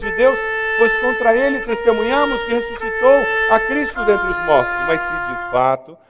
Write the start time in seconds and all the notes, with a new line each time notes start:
0.02 A4
1.67 A#4
2.80 A4
3.94 F4